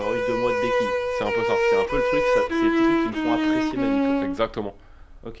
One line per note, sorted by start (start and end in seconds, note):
0.00 1.24 B4
1.24 1.87 A#4
1.88 2.49 B4
2.49 3.12 E4
3.13 3.74 D#4
3.74 4.37 C#4